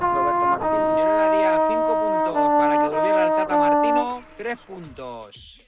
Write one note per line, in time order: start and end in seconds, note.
0.00 0.58 F4
0.62 2.33 D#4
2.33 2.91 D4
2.91 3.49 D#4
3.49 4.06 D4